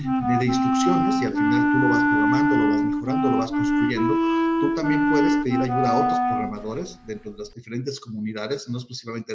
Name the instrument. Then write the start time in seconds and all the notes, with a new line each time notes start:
clarinet
0.00 C4
0.20 B3
0.44 C4
1.31 D4
3.03 C4
3.48 D4
3.93 E4
4.79 D4
5.45 C4
5.65 B3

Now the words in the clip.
de, de, instrucciones y al final tú lo vas programando, lo vas mejorando, lo vas construyendo. Tú también puedes pedir ayuda a otros programadores dentro de las diferentes comunidades, no exclusivamente